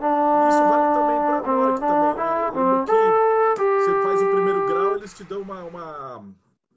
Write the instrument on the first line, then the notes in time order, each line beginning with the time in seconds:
trombone
0.00 D4
1.45 C4
1.80 D4
2.17 E4
2.53 C4
2.87 A4
3.57 G4